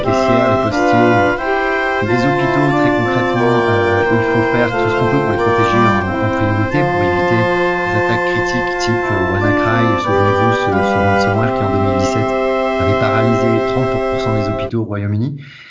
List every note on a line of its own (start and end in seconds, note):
0.00 0.69 C4
0.00 0.67 G4
0.00 0.71 C5
0.00 0.71 E5
0.69 1.35 D4
0.69 1.38 F4
0.69 1.38 B4
0.69 1.37 F5
1.37 2.03 E4
1.37 2.05 G4
1.37 2.69 C5
1.37 2.04 G5
2.03 2.37 F4
2.03 4.04 F4
2.03 3.34 A5
2.37 2.70 E4
2.69 3.03 D4
2.69 4.02 D5
3.03 3.37 C4
3.34 4.71 A#3
3.34 4.67 G5
4.04 4.70 E4
4.04 5.38 C5
4.68 5.36 A3
4.68 6.03 F4
4.68 5.02 F5
5.04 6.70 G5
5.36 5.69 A#3
5.36 6.02 D5
5.70 6.04 G3
6.02 6.72 C4
6.02 6.68 E4
6.02 9.35 C5
6.68 8.71 F3
6.68 10.02 F4
6.68 10.03 A5
8.71 9.01 F4
9.01 9.34 E4
9.40 9.68 D4
9.40 10.72 D5
9.68 10.02 C4
10.02 10.69 B3
10.02 14.69 G4
10.02 10.70 G5
10.70 11.37 G3
10.70 11.34 B4
10.70 11.35 F5
11.34 14.69 C4
11.34 14.67 C5
11.34 14.68 E5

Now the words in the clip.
caissières, les postiers. Donc les hôpitaux, très concrètement, euh, il faut faire tout ce qu'on peut pour les protéger en, priorité, pour éviter des attaques critiques type WannaCry. Souvenez-vous, ce, ransomware qui en 2017 avait paralysé 30% des hôpitaux au Royaume-Uni.